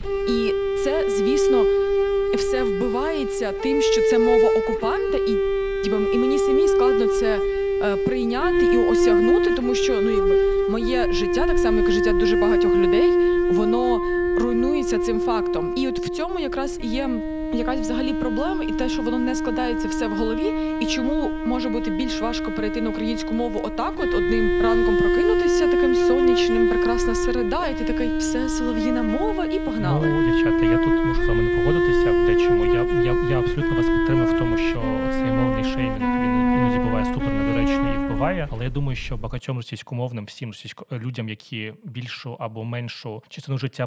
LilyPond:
\new Staff \with { instrumentName = "viola" } { \time 4/4 \tempo 4 = 50 g'2. a'4 | g'2. f'4 | g'4 f'2.~ | f'2 dis'2~ |
dis'1 | f'2. dis'4~ | dis'4 e'4 f'2 | e'4 c'4 b4 cis'4 | }